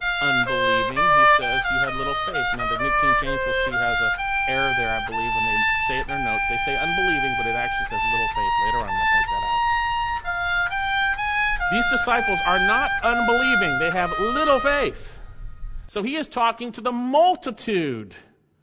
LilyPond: \new Staff \with { instrumentName = "oboe" } { \time 4/4 \tempo 4 = 129 f''4 c''4 d''4 g''8 f''8 | dis''4 f''8 dis''8 d''4 c''4 | f''4 g''2 a''4~ | a''4 g''2.~ |
g''4 a''4 ais''4 a''4 | ais''2 f''4 g''4 | gis''4 f''4 g''2 | f''2 dis''2 | }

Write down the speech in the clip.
unbelieving. He says, You had little faith. Now, the New King James we'll see has a error there, I believe, when they say it in their notes. They say unbelieving, but it actually says little faith. Later on, I'll point that out. These disciples are not unbelieving. They have little faith. So he is talking to the multitude.